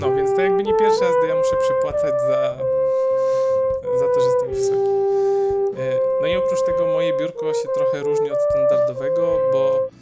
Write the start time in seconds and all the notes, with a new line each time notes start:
0.01 G4
0.65 A4
0.97 B4
1.26 C5
1.91 D5
2.57 C5
3.83 B4
4.47 G4
5.74 C5
7.35 A#4
7.65 C5
7.99 A4
8.29 D5
8.94 C5